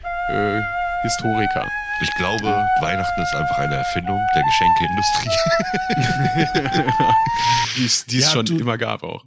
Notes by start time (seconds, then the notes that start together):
0.03 F5
1.21 F#5
1.61 G#5
2.42 F#5
2.81 F5
4.03 F#5
4.42 A5
4.82 G#5
5.26 E5
5.61 F#5
6.64 G5
6.85 A5
7.25 A#5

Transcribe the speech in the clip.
äh, Historiker. Ich glaube, Weihnachten ist einfach eine Erfindung der Geschenkeindustrie. die es die es Ja, schon du- immer gab auch.